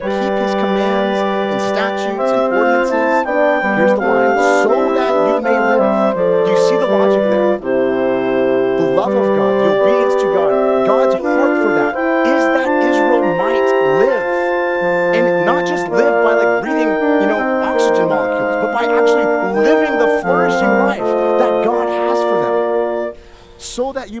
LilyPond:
<<
  \new Staff \with { instrumentName = "clarinet" } { \time 4/4 \tempo 4 = 83 d''2. e''8 f''8 | a''8 g''4 f''4 e''4 f''8 | e''8 d''2 c''4.~ | c''8 d''2 e''4 f''8~ |
f''8 g''4 a''8. ais''4~ ais''16 a''8~ | a''2 f''4 g''4~ | g''4 f''2 g''4 | f''4 dis''4 d''2 | }
  \new Staff \with { instrumentName = "horn" } { \time 4/4 b'2. c''4~ | c''8 d''8 b'8 g'2 c''8~ | c''4. b'4 g'4.~ | g'8 b'8 c''8 d''4. c''8 b'8 |
a'8 c''2.~ c''8~ | c''2 d''4 ais'4 | c''2 ais'2 | a'8 ais'8 c''4 ais'2 | }
  \new Staff \with { instrumentName = "horn" } { \time 4/4 g'2.~ g'8 f'8 | e'8 d'8 b8 c'8 d'8 e'8 d'8 c'8~ | c'8 a'4 g'8 f'8 e'4.~ | e'8 g'2. f'8~ |
f'8 e'4 f'4 g'4 f'8~ | f'2. dis'4~ | dis'2 d'4 dis'8 d'8 | c'4 f'2. | }
  \new Staff \with { instrumentName = "bassoon" } { \time 4/4 g2. c'4~ | c'8 b8 g8 a8 b8 c'8 b8 a8 | g8 f4 g4 c4.~ | c8 g4 b4 c'4 d'8~ |
d'8 e'4 d'4 e'4 f'8~ | f'8 f4. ais4 dis'8 d'8 | c'8 ais8 gis4 ais4 dis4 | f8 g8 a4 ais2 | }
>>